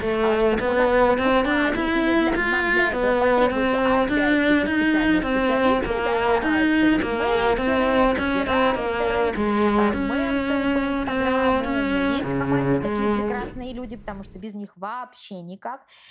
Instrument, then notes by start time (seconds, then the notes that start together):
cello
0.00 A3
0.59 B3
1.18 C4
1.44 D4
1.75 E4
2.35 F4
2.92 B3
3.50 C4
4.08 D4
4.66 D#4
5.22 C4
5.85 A#3
6.42 D#4
7.02 A#3
7.57 C4
8.18 C#4
8.46 C4
8.75 A#3
9.36 G#3
9.92 C#4
11.06 C4
11.64 C#4
12.23 C#3
12.81 G#3